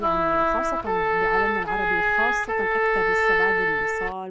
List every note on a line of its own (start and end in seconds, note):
0.00 0.82 E4
0.85 1.66 A4
1.66 2.47 G#4
2.47 4.11 A4